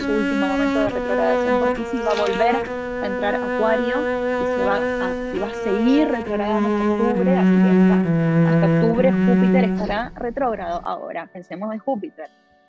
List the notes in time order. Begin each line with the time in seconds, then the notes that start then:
0.00 C#4
0.90 B3
1.75 A#3
2.66 B3
5.36 A#3
6.25 G#3
7.14 F#3
8.04 E3
8.96 F#3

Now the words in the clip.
su último momento de retrogradación por Pisces, va a volver a entrar Acuario y se va a, y va a seguir retrogradando hasta octubre, así que hasta, hasta octubre Júpiter estará retrógrado. Ahora, pensemos en Júpiter